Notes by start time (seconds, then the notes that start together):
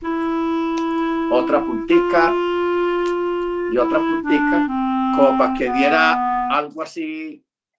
0.02 E4
1.88 F4
3.76 E4
4.22 D4
4.67 C4
5.63 B3